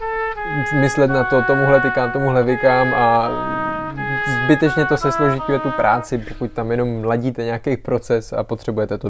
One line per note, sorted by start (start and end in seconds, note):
0.00 0.35 A4
0.35 1.06 G#4
1.07 2.46 F#4
2.46 3.18 G#4
3.21 3.92 D#4
3.96 4.64 G#4
4.64 4.99 F#4
5.00 5.36 E4
5.37 6.08 D#4